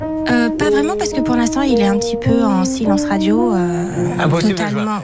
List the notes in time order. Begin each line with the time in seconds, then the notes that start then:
0.00 D#4
0.59 G#3
1.12 D#4
1.69 A#3
2.24 C4
2.84 D4
3.11 D#4
3.37 F4
3.95 F3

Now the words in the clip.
Euh, pas vraiment parce que pour l'instant, il est un petit peu en silence radio. euh, Impossible totalement.